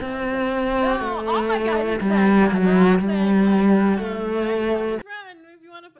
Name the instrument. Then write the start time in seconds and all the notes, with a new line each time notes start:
cello
0.00 C4
1.00 A3
2.00 G3
2.51 F#3
2.99 G3
3.98 A3